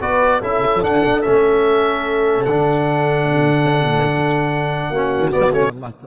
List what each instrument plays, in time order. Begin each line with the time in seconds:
0.00 tuba B3, trombone F#4, horn B4, oboe D5
0.40 tuba C#4, trombone E4, horn A4, oboe E5
0.81 trombone D4, tuba D4, oboe F#5
1.21 tuba A3, trombone C#4, oboe E5
2.45 tuba D3, trombone D4, oboe F#5
4.90 tuba A#3, trombone C#4, horn F#4
5.31 trombone B3, tuba B3, oboe D5
5.52 tuba A3, trombone C#4, oboe C#5